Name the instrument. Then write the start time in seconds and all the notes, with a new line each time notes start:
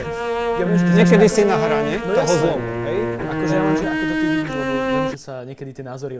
cello
0.01 A#3
0.64 F3
1.29 A3
1.95 A#3
2.55 A#2
3.22 D#3
3.82 D#4
4.47 C4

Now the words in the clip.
Ja viem, že to niekedy si na hrane no toho jasné. zlomu, hej? Akože ja len, že ako to ty vidíš, lebo viem, že sa niekedy tie názory